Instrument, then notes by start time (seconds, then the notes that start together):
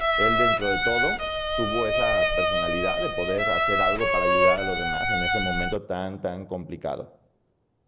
violin
0.00 E5
0.61 F#5
1.18 D#5
3.38 E5
3.99 C#5
4.57 F#5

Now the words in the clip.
él dentro de todo tuvo esa personalidad de poder hacer algo para ayudar a los demás en ese momento tan, tan complicado.